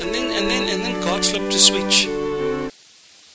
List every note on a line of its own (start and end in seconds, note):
0.00 0.35 A3
0.00 0.67 E4
0.00 1.35 A4
0.00 0.67 C#5
0.35 0.68 G3
0.67 1.36 F#3
0.67 2.37 D4
0.67 1.34 D5
1.36 2.04 G3
1.36 2.02 G4
1.36 2.04 B4
2.02 2.70 D3
2.02 2.70 F#4
2.02 2.70 A4
2.37 2.70 C4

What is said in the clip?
And then and then and then God flipped a switch.